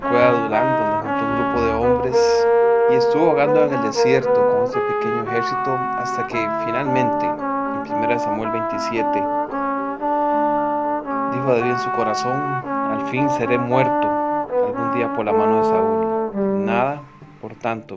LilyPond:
\new Staff \with { instrumentName = "trombone" } { \time 4/4 \tempo 4 = 114 cis'4 dis'4 cis'4. b8 | ais2~ ais8 b8 cis'8 ais8 | b4 gis'4 fis'2 | e'4 d'4 cis'4 d'4 |
e'4 d'4 cis'4 d'4~ | d'4 cis'4 fis'2 | cis'4 d'8 cis'8 d'4. b8 | cis'4 a2 g4 | }